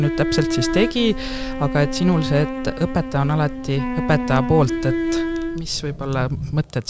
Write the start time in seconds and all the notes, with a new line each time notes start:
0.00 E4
0.94 C4
3.75 B3
4.67 E4